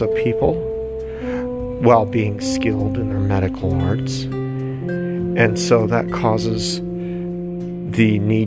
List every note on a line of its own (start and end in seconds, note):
0.00 1.20 A3
1.21 2.39 B3
2.39 3.59 C4
3.61 4.80 C3
4.80 8.40 F3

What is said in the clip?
of people while being skilled in their medical arts. And so that causes the knee